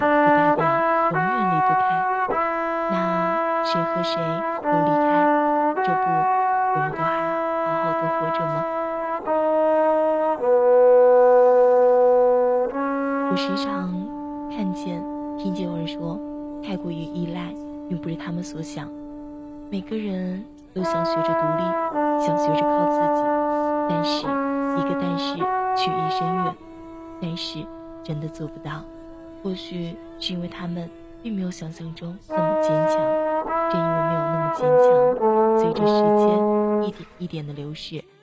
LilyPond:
\new Staff \with { instrumentName = "trombone" } { \time 4/4 \tempo 4 = 52 d'8 e'8 fis'4 e'2 | d'4 fis'4 e'2 | dis'4 b2 cis'4 | d'1~ |
d'2 e'4 d'4~ | d'4 cis'4 fis'4 e'4~ | e'1 | dis'4 e'4 b8 a8 gis4 | }